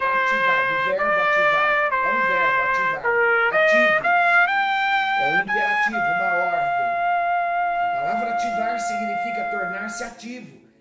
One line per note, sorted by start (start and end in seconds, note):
0.00 0.97 C5
0.98 1.90 D5
1.90 2.99 C5
3.03 3.51 A#4
3.51 3.99 D#5
4.03 4.47 F5
4.47 5.43 G5
5.47 5.91 G#5
5.91 10.13 F5